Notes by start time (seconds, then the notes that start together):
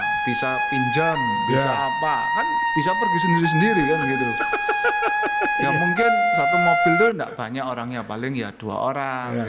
0.00 G#5
1.14 A#5
3.42 G#5
5.96 F5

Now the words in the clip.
bisa pinjam, bisa Iya. apa, kan bisa pergi sendiri-sendiri kan gitu. Iya. ya mungkin satu mobil tuh enggak banyak orangnya, paling ya dua orang Iya.